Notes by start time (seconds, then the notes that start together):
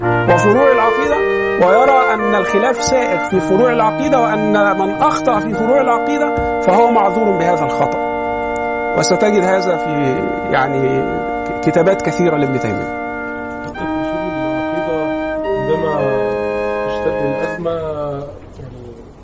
0.00 A#2 D4 F4 A#4
0.26 D#4 C5
0.54 A#3 F4 A#4 D5
0.83 A3
1.09 G3 G4 D#5
1.62 A3 F4 F5
1.68 C5
2.18 A#3 A#4 D5
2.48 D#4
2.76 D4 F5
3.29 D#3 D#4 G5
4.39 D#4
4.95 D#3
5.50 A#3 D4 F5
13.73 D#4 G5
15.43 G3 A#5
15.95 G#3 C5 G#5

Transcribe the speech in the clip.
وفروع العقيدة ويرى أن الخلاف سائغ في فروع العقيدة وأن من أخطأ في فروع العقيدة فهو معذور بهذا الخطأ. وستجد هذا في يعني كتابات كثيرة لابن تيمية حتى في أصول العقيدة عندما تشتد الأزمة يعني